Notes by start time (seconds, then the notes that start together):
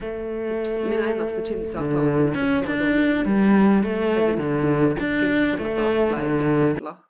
0.00 A3
1.78 D3
2.34 C#4
2.66 D4
3.25 G3
3.83 A3
4.37 D3
4.99 D4
5.58 A3
6.16 D3